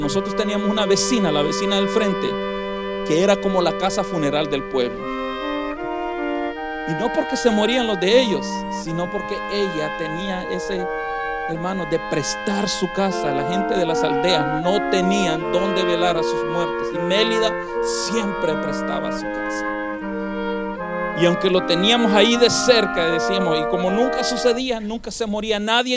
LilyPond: <<
  \new Staff \with { instrumentName = "flute" } { \time 4/4 \tempo 4 = 78 d''1~ | d''2~ d''8 dis''4 f''8~ | f''8 g''2 ais''4 gis''8~ | gis''2 g''4 gis''4~ |
gis''4 f''4 fis''4 f''4 | dis''4 cis''4 c''4 cis''4 | dis''4 c''4 ais'4 c''8 d''8 | dis''2 d''4 dis''4 | }
  \new Staff \with { instrumentName = "oboe" } { \time 4/4 b'1~ | b'2~ b'8 c''4 ais'8~ | ais'2.~ ais'8 c''8~ | c''2 cis''4 c''4~ |
c''2 ais'4 gis'8 ais'8 | c''4 ais'4 a'4 ais'4~ | ais'4 gis'4 ais'4 gis'4 | g'4 f'2 g'4 | }
  \new Staff \with { instrumentName = "clarinet" } { \time 4/4 g'1~ | g'2.~ g'8 f'8~ | f'8 dis'2.~ dis'8~ | dis'1~ |
dis'4 f'8 dis'8 cis'8 dis'8 f'4~ | f'1 | dis'2. gis4 | dis'8 d'8 c'4 ais2 | }
  \new Staff \with { instrumentName = "bassoon" } { \time 4/4 g1~ | g2~ g8 c'8 d'8 dis'8 | d'8 dis'2 g4 gis8~ | gis4. dis4. gis4~ |
gis4 a4 ais8 c'8 cis'4 | a4 ais4 f4 ais8 gis8 | g4 gis4 g4 f4 | c'8 ais8 gis4 ais4 dis4 | }
>>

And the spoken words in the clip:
nosotros teníamos una vecina, la vecina del frente, que era como la casa funeral del pueblo. Y no porque se morían los de ellos, sino porque ella tenía ese hermanos, de prestar su casa. La gente de las aldeas no tenían dónde velar a sus muertos. Y Mélida siempre prestaba su casa. Y aunque lo teníamos ahí de cerca, decíamos, y como nunca sucedía, nunca se moría nadie